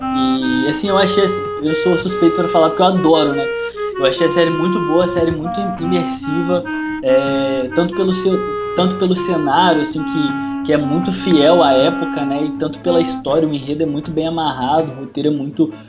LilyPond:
\new Staff \with { instrumentName = "clarinet" } { \time 4/4 \tempo 4 = 145 c'4 dis'4 gis'2 | ais'4 gis'2 fis'8 gis'8 | ais'4 gis'8 fis'8 f'2~ | f'4 ais4 c'4 cis'4 |
dis'4 cis'4. dis'8 f'8 fis'8 | gis'2 f'4 dis'4 | cis'2 c'4 cis'4~ | cis'2. c'4 | }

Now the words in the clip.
E assim, eu achei. Eu sou suspeito para falar porque eu adoro, né? Eu achei a série muito boa, a série muito imersiva, é, tanto, pelo seu, tanto pelo cenário, assim, que, que é muito fiel à época, né? E tanto pela história, o enredo é muito bem amarrado, o roteiro é muito,